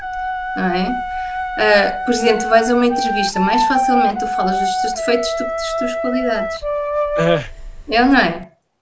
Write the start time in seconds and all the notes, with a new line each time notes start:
0.00 F#5
2.89 G5
3.33 A5
3.71 G5
4.13 F#5
4.95 E5
6.61 D5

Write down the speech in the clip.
não é? Uh, por exemplo, vais a uma entrevista, mais facilmente tu falas dos teus defeitos do que das tuas qualidades. É. É ou não é?